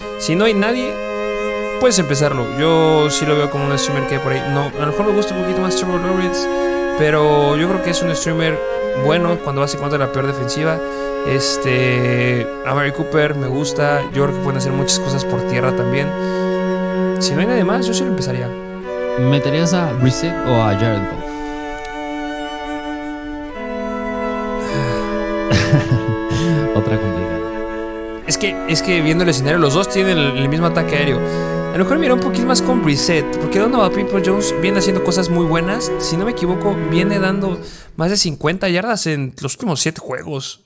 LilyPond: <<
  \new Staff \with { instrumentName = "violin" } { \time 4/4 \tempo 4 = 51 dis''2 f''4 g''4 | gis''2.~ gis''16 f''8.~ | f''1 | cis''1 |
d''4 e''4 fis''2 | e''4 d''4 cis''2 | e''4 dis''4 cis''2 | b'1 | }
  \new Staff \with { instrumentName = "violin" } { \time 4/4 c''2 cis''2 | dis''4 cis''4 dis''8 cis''8 c''4 | cis''2.~ cis''8 b'8 | ais'1 |
b'4 a'2. | b'2 a'2 | fis'2 gis'4 fis'8 e'8 | dis'4 e'4 fis'4 e'4 | }
  \new Staff \with { instrumentName = "viola" } { \time 4/4 gis'2. ais'4 | gis'8 fis'8 f'4 dis'4 gis'4~ | gis'1 | fis'1~ |
fis'4 e'4 d'2 | b4 e'2. | cis'4 b2 ais4 | b4 gis4 fis4 gis4 | }
  \new Staff \with { instrumentName = "cello" } { \time 4/4 gis2 cis'4 c'8 ais8 | c'4 cis'4 c'4 ais8 gis8 | cis'2. cis4 | fis1 |
b8 cis'4. d'2 | gis2 a2 | ais4 b4 e4 fis4 | b,4 cis4 dis4 e4 | }
>>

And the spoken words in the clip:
si no hay nadie, puedes empezarlo. Yo sí lo veo como un streamer que hay por ahí. No, a lo mejor me gusta un poquito más Trevor Lawrence. Pero yo creo que es un streamer bueno cuando vas en contra de la peor defensiva. Este, a Mary Cooper me gusta. Yo creo que pueden hacer muchas cosas por tierra también. Si no hay nadie más, yo sí lo empezaría. ¿Meterías a Brissett o a Jared Goff? Otra complicada. Es que, es que viendo el escenario, los dos tienen el mismo ataque aéreo. A lo mejor mira un poquito más con Reset, porque Donovan People Jones viene haciendo cosas muy buenas. Si no me equivoco, viene dando más de 50 yardas en los últimos 7 juegos.